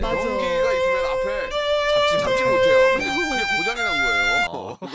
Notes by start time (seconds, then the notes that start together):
0.02 C5
1.50 D5
2.25 C5
2.99 G5
3.76 F5